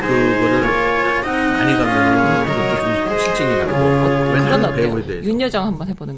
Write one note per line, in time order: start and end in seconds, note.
0.00 0.61 G#3
0.00 0.61 D#4
0.00 0.62 C5
0.00 1.23 G#5
0.61 1.22 A#3
0.61 1.23 F4
0.61 1.22 C#5
1.22 1.84 C4
1.22 1.83 D#4
1.22 2.14 D#5
1.22 1.83 F#5
1.83 2.47 C#4
1.83 2.13 F4
1.83 2.44 F5
2.14 2.45 G#4
2.14 3.09 C#5
2.44 3.08 F#3
2.44 2.78 A#4
2.44 3.66 D#5
2.78 3.06 D#4
3.06 3.70 G#3
3.06 3.37 G#4
3.06 3.64 C5
3.37 3.68 F#4
3.64 4.86 G#4
3.64 4.89 C#5
3.70 4.93 C#3
3.70 4.93 F4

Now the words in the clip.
그거를 하- 많이 가면은 그것도 좀 실증이 나고 어, 웬 그건 한 어때요? 배우에 대해서 윤여정 한번 해보는